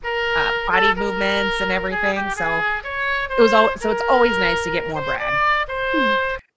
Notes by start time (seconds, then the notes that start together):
0.03 A#4
0.71 A4
0.96 A#4
1.90 G#4
2.15 G4
2.36 G#4
2.83 C#5
3.29 C5
3.81 A#4
4.95 C5
5.19 D5
5.67 C5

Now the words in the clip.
uh, body movements and everything. So it was all so it's always nice to get more Brad. Hmm.